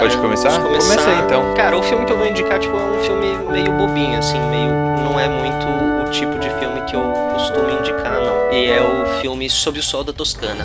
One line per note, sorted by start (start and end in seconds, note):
0.00 0.62 B3
0.00 2.30 D4
0.00 1.17 F#4
0.00 1.14 D5
0.62 1.16 A3
1.14 2.31 G3
1.14 2.33 B4
1.14 3.44 E5
2.30 3.46 A3
2.30 3.46 C#4
2.30 6.92 A4
3.48 5.76 D3
3.48 6.36 D4
3.48 8.09 F#5
5.76 6.34 D4
6.36 6.91 C#4
6.36 6.93 E4
6.91 7.49 B3
6.91 7.50 D4
6.91 8.65 D5
7.49 8.05 A3
7.49 8.10 C#4
8.05 8.63 G#3
8.05 8.65 B3
8.05 9.23 E5
8.65 9.23 A#3
8.65 9.23 C#4
8.65 9.23 C#5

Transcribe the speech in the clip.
Pode começar? Posso começar? Começa aí, então. Cara, o filme que eu vou indicar, tipo, é um filme meio bobinho, assim, meio. Não é muito o tipo de filme que eu costumo indicar, não. E é o filme Sob o Sol da Toscana.